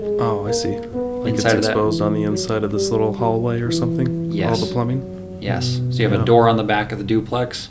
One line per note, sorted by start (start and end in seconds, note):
0.00 0.45 G#3
0.46 0.91 A#3
0.92 1.83 B3
1.83 2.28 E3
2.29 2.73 F#3
2.73 3.17 G3
3.17 3.63 F#3
3.64 4.55 E3
4.55 5.45 F#3
5.46 6.37 B2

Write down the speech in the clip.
Oh, I see. Like Inside it's that- exposed on the inside of this little hallway or something. yes All the plumbing. Yes. So you have Yeah. a door on the back of the duplex